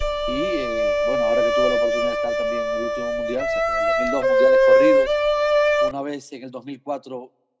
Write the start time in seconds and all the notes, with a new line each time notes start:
0.00 D5
3.38 E5
4.22 C5
5.06 D5